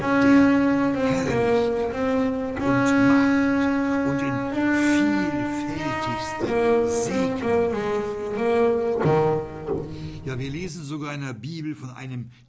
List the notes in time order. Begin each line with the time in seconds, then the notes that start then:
0.00 C#4
0.94 C4
1.28 A#3
1.92 C4
2.58 C#4
4.52 D4
5.77 D#4
6.46 A#3
7.08 C4
7.41 A#3
7.72 G#3
8.37 A#3
9.04 D#3